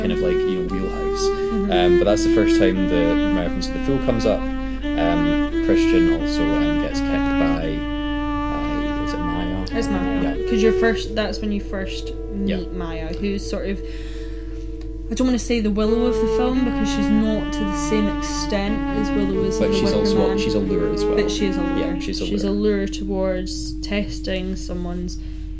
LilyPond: \new Staff \with { instrumentName = "viola" } { \time 4/4 \tempo 4 = 87 fis'4 g'4. f'8 e'4 | d'4 c'2 d'4 | e'4 d'4 cis'4 d'4~ | d'2 cis'4 fis'4 |
e'1~ | e'2. a4 | cis'4 d'2 cis'4 | a2 gis4 cis'4 | }